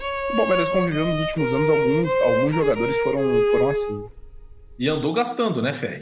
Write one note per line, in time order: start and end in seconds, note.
0.00 0.90 C#5
0.91 1.36 D#5
1.37 2.03 A#4
2.03 2.48 C5
2.52 2.62 A#4
2.62 2.73 G#4
2.74 3.17 A#4
3.17 4.07 G#4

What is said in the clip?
que o Palmeiras conviveu nos últimos anos, alguns, alguns jogadores foram, foram assim. E andou gastando, né, Fé?